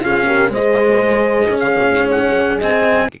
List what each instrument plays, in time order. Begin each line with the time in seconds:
0.00 cello C#4, horn F4 G#4, trumpet F5
0.26 horn G4 A#4
0.49 cello G#3, horn G#4 C5, trumpet D#5
1.49 cello C#4, horn C#5
1.59 trumpet F5
2.10 trumpet F#5
2.58 cello C4, horn D#5, trumpet G#5